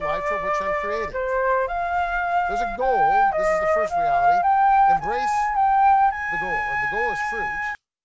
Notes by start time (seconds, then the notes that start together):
0.00 D5
1.13 C5
1.67 F5
2.80 G5
3.32 D#5
3.89 F5
4.42 G5
5.00 G#5
5.55 G5
6.11 G#5